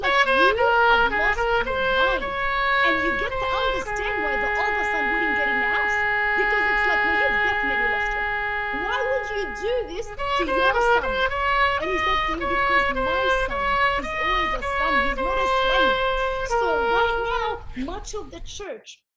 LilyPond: \new Staff \with { instrumentName = "oboe" } { \time 4/4 \tempo 4 = 109 cis''8 c''8 ais'4 gis'8 ais'8 c''4 | cis''2 c''4 gis'4~ | gis'1~ | gis'1~ |
gis'2~ gis'8 cis''8 c''8 ais'8 | c''8 cis''4 dis''4 cis''4 c''8~ | c''8 cis''4 dis''4 cis''4 c''8~ | c''2 ais'2 | }